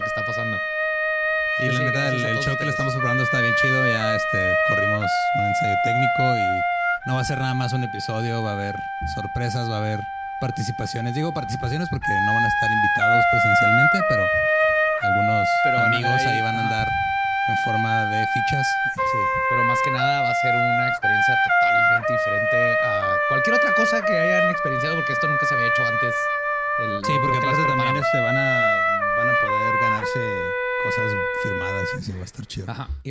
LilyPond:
\new Staff \with { instrumentName = "trumpet" } { \time 4/4 \tempo 4 = 60 dis''2. d''4 | dis''4 f''2 g''4~ | g''1 | gis''4 f''4 dis''4 f''4 |
g''2. c''4 | f''4 g''8 f''8 dis''4 d''4 | dis''8 d''2~ d''8 c''4 | e''4 d''8 c''8 b'2 | }